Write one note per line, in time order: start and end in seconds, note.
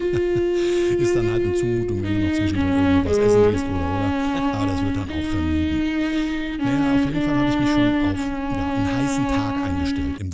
0.00 2.03 F4
2.03 2.54 D#4
2.55 3.06 C#4
3.06 3.53 G#3
3.53 5.05 C#4
5.09 6.59 D#4
6.59 7.10 C#4
7.13 8.14 D4
8.14 10.17 C#4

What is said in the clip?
Ist dann halt eine Zumutung, wenn du noch zwischendrin irgendwo was essen gehst oder oder. Aber das wird dann auch vermieden. Naja, auf jeden Fall hatte ich mich schon auf ja, einen heißen Tag eingestellt, im